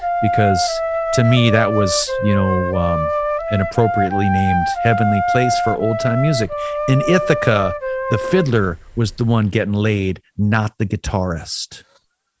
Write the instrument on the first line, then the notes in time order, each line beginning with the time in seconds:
flute
0.00 F5
0.68 E5
1.35 D5
2.06 C5
2.72 D5
3.38 E5
3.74 F5
4.10 G5
4.75 F5
5.78 E5
6.48 D5
7.80 C5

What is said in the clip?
because to me that was you know um, an appropriately named heavenly place for old time music in ithaca the fiddler was the one getting laid not the guitarist